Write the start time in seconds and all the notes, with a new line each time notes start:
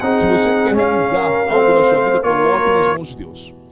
0.00 C4 D#4 G#4 F#5
0.72 C#4 F5
1.13 A#4
1.49 A3 C4 C5
2.23 A#3 F4 A#4 C#5